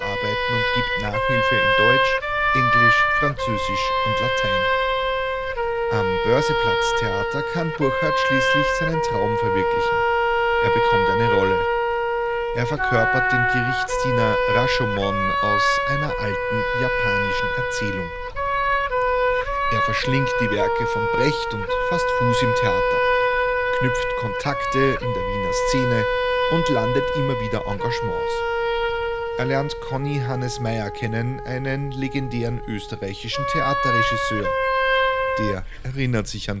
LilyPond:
\new Staff \with { instrumentName = "oboe" } { \time 4/4 \tempo 4 = 54 b'4 c''4 d''4 c''4~ | c''4 ais'2 c''4 | ais'2.~ ais'8 fis'8~ | fis'8 b'4 cis''4 b'4.~ |
b'8 cis''8 b'8 cis''8 b'8 ais'4 b'8~ | b'2 cis''8 b'4.~ | b'4 ais'2 gis'4~ | gis'2 cis''4 c''4 | }